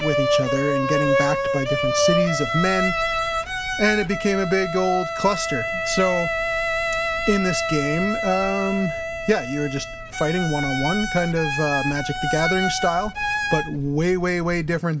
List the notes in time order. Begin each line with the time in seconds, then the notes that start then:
0.00 D5
0.44 C#5
1.65 D5
2.26 E5
3.45 F#5
4.09 E5
10.12 F#5
11.36 G#5
11.94 F#5
13.14 G#5